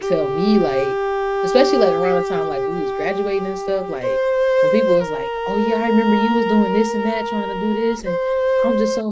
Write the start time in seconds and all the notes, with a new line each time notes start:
0.00 G4
4.01 C5
5.00 A#4
8.05 C5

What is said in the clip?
tell me like, especially like around the time like we was graduating and stuff, like when people was like, Oh yeah, I remember you was doing this and that, trying to do this, and I'm just so